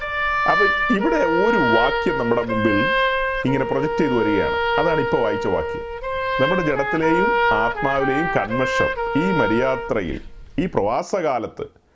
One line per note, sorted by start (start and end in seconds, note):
0.00 0.98 D5
0.99 2.47 A#4
2.47 3.46 C5
3.46 6.02 A#4
6.02 6.74 C5
6.74 6.99 G#4
7.01 7.75 A#4
7.75 7.99 G#4
7.99 8.48 G4
8.49 8.96 C5
8.96 9.94 A#4